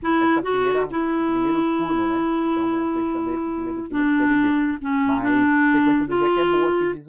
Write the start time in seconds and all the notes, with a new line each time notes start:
0.02 E4
0.42 F#4
0.90 E4
3.91 D4
4.81 C#4
5.21 D4
6.08 F4